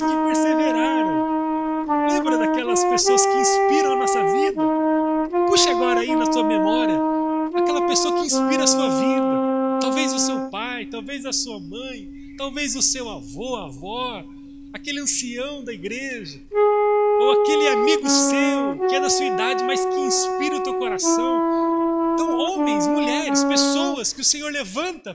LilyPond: \new Staff \with { instrumentName = "saxophone" } { \time 4/4 \tempo 4 = 80 dis'2~ dis'8 d'8 dis'8 f'8 | g'2 dis'4 f'4 | dis'2 f'4 c'4~ | c'2 cis'2~ |
cis'1~ | cis'2 gis'2 | cis'4 fis'2. | e'2 d'4 cis'4 | }